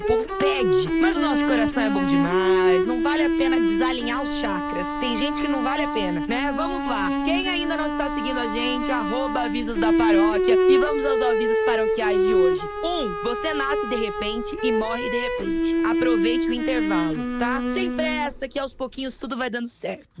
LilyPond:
\new Staff \with { instrumentName = "viola" } { \time 4/4 \tempo 4 = 105 a'8 g'8 fis'8 e'8 d'4 cis'4 | fis'4 e'2 d'4~ | d'2. cis'4~ | cis'4 d'2.~ |
d'4 e'4 fis'4 a'4~ | a'4 fis'4 gis'2~ | gis'4. a'8 b'4 e'4~ | e'4 dis'4 b2 | }